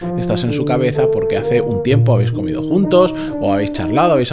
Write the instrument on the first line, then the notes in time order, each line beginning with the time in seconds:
tuba
0.01 F3
0.46 D3
0.94 A3
1.41 A#3
1.88 A#2
2.32 D#3
2.83 D#4
3.29 D4
3.74 D#4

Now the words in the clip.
estás en su cabeza porque hace un tiempo habéis comido juntos, o habéis charlado, habéis